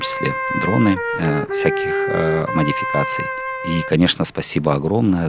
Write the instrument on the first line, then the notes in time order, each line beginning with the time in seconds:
trumpet
0.00 C5
0.95 A#4
1.22 G#4
1.49 G4
2.46 C5